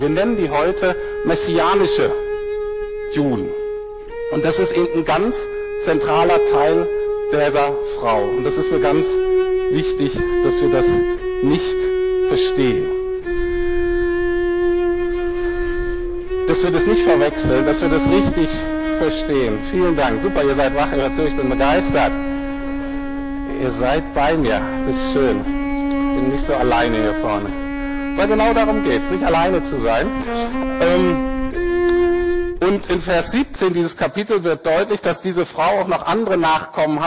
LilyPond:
\new Staff \with { instrumentName = "viola" } { \time 4/4 \tempo 4 = 59 gis'1 | ais'4 gis'2. | fis'2 f'4 fis'4~ | fis'4 f'2. |
fis'8 f'8 dis'8 cis'8 dis'4 cis'4~ | cis'1 | c'4 cis'4 dis'4 cis'4~ | cis'4. c'16 ais16 c'4 f'4 | }